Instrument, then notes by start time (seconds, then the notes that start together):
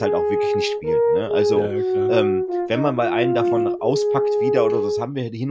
horn
0.00 G#4
0.84 A#4
1.26 G#4
1.68 F#4
2.48 F4
2.73 D#4
2.96 F4
3.79 G#4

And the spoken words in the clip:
halt auch wirklich nicht spielen, ne? Also, ja, ähm, wenn man mal einen davon auspackt wieder oder das haben wir hin